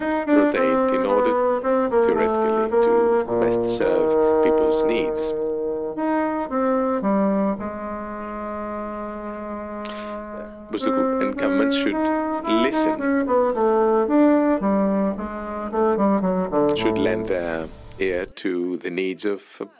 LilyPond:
\new Staff \with { instrumentName = "bassoon" } { \time 4/4 \tempo 4 = 111 dis'8 d'8 c'4 b4 c'8 ais8 | a4 ais4 ais,4 dis4~ | dis2. dis'4 | c'4 g4 gis2~ |
gis1 | c'4 cis'4 dis'4 e'8 dis'8 | cis'8 b8 a4 d'4 g4 | gis4 a8 g8 fis8 d8 a,4 | }